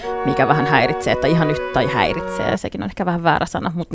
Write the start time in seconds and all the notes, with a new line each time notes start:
0.00 A#3 F#4 C#5 F#5
1.05 B3 B4 D#5
1.57 C#5
2.08 F#3 A#4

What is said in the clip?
mikä vähän häiritsee, että ihan yhtä tai häiritsee, sekin on ehkä vähän väärä sana, mutta